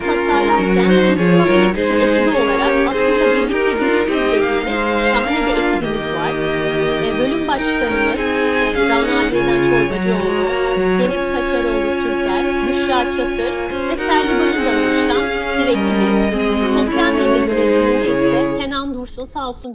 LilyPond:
<<
  \new Staff \with { instrumentName = "violin" } { \time 4/4 \tempo 4 = 103 ais'4. c''8 cis''4 c''4 | cis''4 c''4 ais'4 dis''8 f''8~ | f''2 dis''2~ | dis''4 g''4 gis''4 f''8 fis''8 |
gis''4 ais''2 gis''4~ | gis''1 | fis''2 f''4 dis''4~ | dis''4 cis''4 c''4 cis''4 | }
  \new Staff \with { instrumentName = "violin" } { \time 4/4 f'4 fis'4 gis'8 ais'8 gis'4~ | gis'8 g'8 gis'4 g'8 f'8 g'4 | c''4 ais'8 f'8 g'2~ | g'4 ais'4 gis'2 |
cis''1~ | cis''2.~ cis''8 c''8 | ais'4 gis'2 ais'4 | gis'8 fis'8 e'8 fis'8 gis'2 | }
  \new Staff \with { instrumentName = "viola" } { \time 4/4 cis'4. dis'8 f'4 dis'4 | cis'4 dis'2.~ | dis'4 d'4 ais2~ | ais4 dis'2 cis'8 dis'8 |
f'4 fis'2 f'4~ | f'1 | fis'8 f'8 dis'4 cis'2 | c'4 cis'4 dis'4 e'4 | }
  \new Staff \with { instrumentName = "cello" } { \time 4/4 ais8 gis8 fis4 f8 fis8 gis4 | ais4 c'8 cis'8 dis'8 d'8 c'8 ais8 | gis4 ais4 dis2~ | dis4 dis'8 cis'8 c'4 cis'4 |
cis4 fis8 gis8 ais8 fis8 cis'4~ | cis'2. ais8 cis'8 | dis'8 cis'8 c'4 cis'4 g4 | gis4 a4 gis4 cis4 | }
>>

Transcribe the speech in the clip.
tasarlarken kurumsal iletişim ekibi olarak aslında birlikte güçlüyüz dediğimiz şahane bir ekibimiz var. E, bölüm başkanımız e, Rana Birden Çorbacıoğlu, Deniz Kaçaroğlu Türker, Büşra Çatır ve Serli Barın'dan oluşan bir ekibiz. Sosyal medya yönetiminde ise Kenan Dursun sağ olsun